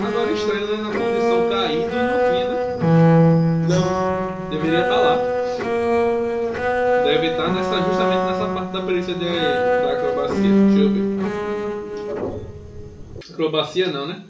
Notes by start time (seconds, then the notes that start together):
0.00 G#3
0.96 A#3
1.90 B3
2.81 E3
3.76 F#3
4.66 B3
5.62 A#3
6.57 B3
7.47 F#3
9.36 B3
10.33 G3
11.24 G#3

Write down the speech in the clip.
Agora é estranho, né? Na condição caído não tinha, né? Não. Deveria estar lá. Deve estar nessa, justamente nessa parte da perícia de, da acrobacia. Deixa eu ver. Tá bom. Acrobacia não, né?